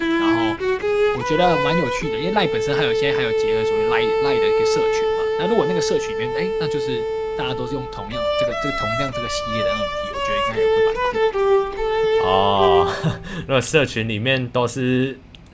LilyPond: \new Staff \with { instrumentName = "violin" } { \time 4/4 \tempo 4 = 148 e'4. fis'8 gis'4 b'4~ | b'4 a'2.~ | a'1~ | a'1~ |
a'1 | d''4 e''4. d''4.~ | d''4 cis''4 a'4 b'8 a'8 | g'4 a'2 g'4 | }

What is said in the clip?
然后 我觉得蛮有趣的，因为 LINE 本身还有现在还有结合所谓 LINE LINE 的一个社群嘛。那如果那个社群里面，哎，那就是 大家都是用同样这个这个同样这个系列的 NFT，我觉得应该也会蛮酷的。哦，如果社群里面都是。